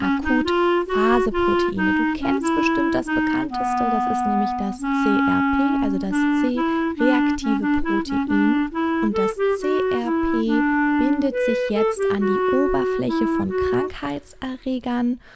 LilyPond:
\new Staff \with { instrumentName = "clarinet" } { \time 4/4 \tempo 4 = 138 cis'8 dis'8 f'4 fis'4 f'4 | dis'4 cis'8 e'4. dis'4 | b2. cis'4~ | cis'2 d'4 e'4 |
d'4 cis'8 d'8 e'8 cis'8 d'4 | e'4 a'8 g'8 fis'4 e'4 | d'2 b'4 a'8 g'8 | fis'2 e'4 fis'4 | }